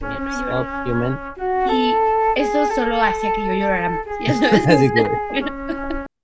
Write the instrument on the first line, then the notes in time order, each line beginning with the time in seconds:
flute
0.01 C#4
1.37 F#4
1.68 A4
2.36 G#4
2.70 A4
4.06 G#4
5.40 C#4